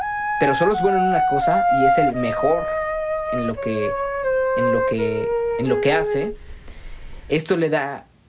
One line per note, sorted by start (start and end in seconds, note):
0.00 0.71 G#5
0.71 1.41 F#5
1.41 2.11 F5
2.11 3.53 D#5
3.55 4.23 C#5
4.23 4.94 C5
4.96 5.64 A#4
5.64 6.34 G#4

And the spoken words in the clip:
pero solo es bueno en una cosa y es el mejor en lo que, en lo que, en lo que hace, esto le da